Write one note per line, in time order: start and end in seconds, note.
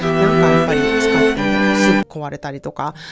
0.00 0.67 E3
0.00 0.68 B3
0.00 0.67 G4
0.00 0.69 E5
0.67 1.36 A3
0.67 1.35 C4
0.67 1.34 A4
0.67 1.36 F#5
1.36 2.03 G3
1.36 2.03 D4
1.36 2.03 B4
1.36 2.03 G5